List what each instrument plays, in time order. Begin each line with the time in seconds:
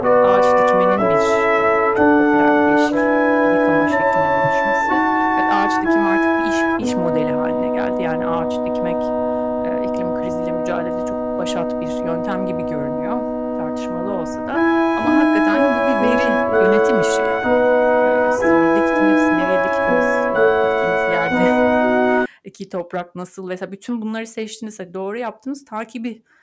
0.00 tuba B3, trombone F#4, horn B4, trumpet D5
0.97 tuba C#4, trombone E4, horn A4, trumpet E5
1.95 trombone D4, tuba D4, trumpet F#5
2.91 trombone E4, horn B4, trumpet G#5
3.89 tuba C#4, horn C#5, trumpet A5
4.85 tuba D#4, trombone F#4, horn B4
5.83 tuba E4, trombone E4, trumpet G#5
6.80 tuba B3, trombone D#4, trumpet F#5
14.53 tuba E4, trombone E4, trumpet G#5
15.03 tuba D#4
15.50 tuba C#4, horn C#5
15.98 tuba B3
16.50 tuba A3, trumpet F#5
17.42 tuba B3, trombone D#4, horn B4
18.40 trombone E4, tuba E4, trumpet G#5
18.92 tuba D#4
19.36 tuba C#4, horn C#5
19.88 tuba B3
20.33 tuba A3, trumpet F#5
21.29 tuba B3, trombone D#4, horn B4
21.80 horn F#4